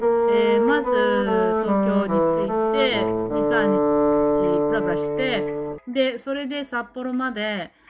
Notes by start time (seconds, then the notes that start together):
0.00 A#3
0.83 B3
1.25 A3
1.65 G3
2.06 E3
2.47 A3
2.90 A2
3.28 D3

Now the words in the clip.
えー、まず東京に着いて、2、3 日ブラブラして、で、それで札幌まで、